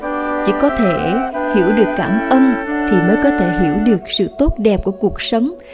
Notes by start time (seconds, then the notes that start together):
0.00 B3 D4 G4 D5
0.64 C4 E5
0.97 F#5
1.32 B3 D4 B4 G5
1.97 C#4 E4 A4
2.63 D4 F#5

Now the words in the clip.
Chỉ có thể hiểu được cảm ơn thì mới có thể hiểu được sự tốt đẹp của cuộc sống